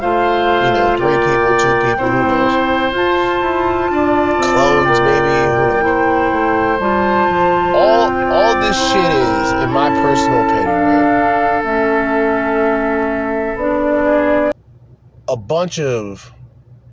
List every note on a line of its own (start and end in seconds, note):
0.00 0.99 A3
0.00 1.94 F4
0.00 0.98 C5
0.00 0.97 F5
0.99 1.97 A#3
0.99 1.96 D5
0.99 2.93 G5
1.97 2.91 C4
1.97 2.93 E4
1.97 3.91 C5
2.91 3.40 F4
2.91 5.80 F4
2.91 4.84 A5
3.41 3.90 E4
3.90 4.37 D4
3.90 5.84 D5
4.37 4.85 C4
4.84 6.32 A#3
4.84 6.77 G5
5.80 6.77 E4
5.80 8.26 C5
6.32 6.79 A3
6.79 7.27 G3
6.79 8.73 F4
6.79 7.76 A5
7.28 7.77 F3
7.78 9.68 C4
7.78 9.70 G5
8.26 8.74 D5
8.75 10.68 E4
8.75 9.19 C5
9.19 9.67 A#4
9.68 10.64 C#4
9.68 14.04 A4
9.68 10.65 A5
10.64 11.61 D4
10.64 11.64 D4
10.64 11.62 F5
11.63 13.55 A3
11.63 13.57 C#4
11.63 13.58 E5
13.55 14.52 B3
13.55 14.52 D4
13.55 14.52 D5
14.04 14.52 G#4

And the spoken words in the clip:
You know, three people, two people, who knows? Clones, maybe, who knows? All all this shit is, in my personal opinion, right? A bunch of